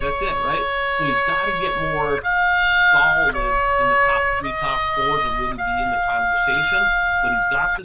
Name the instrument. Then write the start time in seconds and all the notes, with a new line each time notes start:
oboe
0.00 C#5
2.23 F5
3.33 C#5
4.42 D#5
5.57 F5